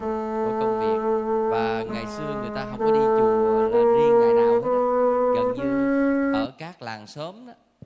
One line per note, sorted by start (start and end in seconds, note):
0.00 1.84 A3
1.88 2.77 G#3
2.77 3.70 A3
3.70 4.61 A#3
4.61 5.53 B3
5.56 6.46 C#4